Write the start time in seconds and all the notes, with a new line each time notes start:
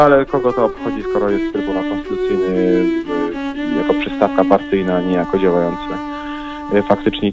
0.01 D4
0.28 F#4
0.49 G4
0.77 C#4
1.00 F#4
1.29 E4
1.53 D4
2.05 F#4
2.54 E4
3.05 D4
3.32 C#4
3.55 D4
4.06 C#4
4.58 D4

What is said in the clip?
ale kogo to obchodzi, skoro jest Trybunał Konstytucyjny y, jako przystawka partyjna, nie jako działające y, faktycznie